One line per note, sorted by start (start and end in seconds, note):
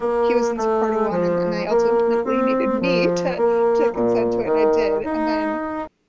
0.00 0.55 A#3
0.57 1.10 A3
1.10 1.66 F3
1.69 2.24 A#3
2.24 2.80 C4
2.80 3.36 F3
3.36 3.93 A#3
3.93 4.44 A#2
4.44 5.00 D#3
5.04 5.88 D#4